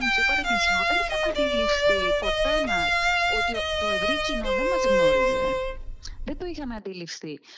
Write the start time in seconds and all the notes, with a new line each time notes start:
0.00 G5
0.43 F5
1.09 D#5
1.35 D5
2.22 D#5
2.66 F5
3.54 D#5
4.43 C5